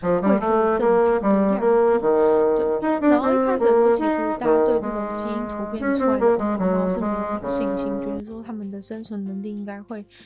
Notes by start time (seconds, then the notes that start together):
0.02 F3
0.21 G3
0.39 A3
0.80 A#3
1.21 G3
1.59 A#3
2.01 D#3
2.81 D#4
3.00 D4
3.21 C4
3.59 A#3
3.98 D#4
4.42 D#3
4.81 G#3
5.79 C#4
5.99 C4
6.19 A#3
6.37 G#3
6.59 F#3
7.00 G#3
7.41 C#3